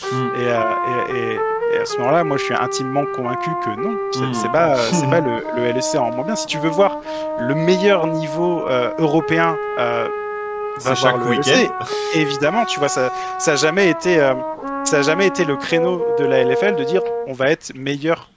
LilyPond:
\new Staff \with { instrumentName = "trombone" } { \time 4/4 \tempo 4 = 111 g'4 f'4 g'8 a'8 ais'8 gis'8 | g'2 f'4 g'4 | f'8 dis'8 d'4 dis'2 | d'4 dis'2.~ |
dis'4 gis'2. | fis'2 gis'4 fis'4~ | fis'4. e'8 dis'4 cis'4~ | cis'4 b8 ais2~ ais8 | }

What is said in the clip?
Mm. Et, euh, et, et- et à ce moment-là, moi, je suis intimement convaincu que non, c'est Mm. pas, c'est pas le, le LEC en moins bien. Si tu veux voir le meilleur niveau européen, va voir le. LEC. Évidemment, tu vois, ça, ça a jamais été. ça a jamais été le créneau de la LFL de dire on va être meilleur